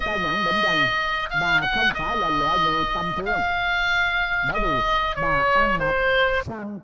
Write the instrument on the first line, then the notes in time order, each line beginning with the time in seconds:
oboe
0.00 D#5
1.29 F5
1.61 F#5
1.94 D#5
3.25 F5
4.53 D#5
5.15 C#5
5.79 C5